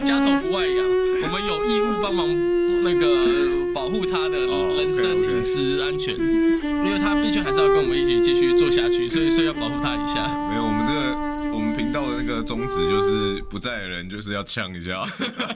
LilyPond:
\new Staff \with { instrumentName = "viola" } { \time 4/4 \tempo 4 = 143 cis'4 fis'2 gis'4~ | gis'4 f'2.~ | f'4 fis'2.~ | fis'2~ fis'8. e'4 d'16~ |
d'4.~ d'16 g'4 f'4~ f'16~ | f'4.~ f'16 e'4 d'4~ d'16~ | d'1~ | d'2 g'2 | }